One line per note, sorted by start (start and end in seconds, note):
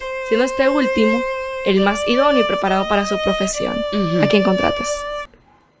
0.00 1.74 C5
1.76 2.64 D5
2.65 3.53 D#5
3.53 5.25 D5